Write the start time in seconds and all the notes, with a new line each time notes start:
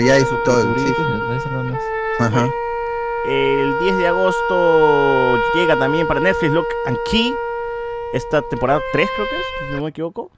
0.00 A#4
1.72 A4
2.31 A#4
8.66 C5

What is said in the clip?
ya es todo. sí. eso nada más. Ajá. El 10 de agosto llega también para Netflix Lock and Key. Esta temporada 3 creo que es, si no me equivoco.